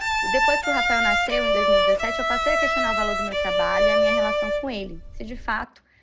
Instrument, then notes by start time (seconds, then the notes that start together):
violin
0.00 A5
0.63 F5
1.30 D5
1.99 E5
3.32 D5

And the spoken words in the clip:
depois que o Rafael nasceu, em 2017, eu passei a questionar o valor do meu trabalho e a minha relação com ele. Se de fato,